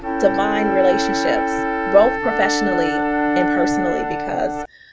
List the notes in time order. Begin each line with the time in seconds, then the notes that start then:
0.00 C#4 E4 A4 G5
2.18 D4 F#5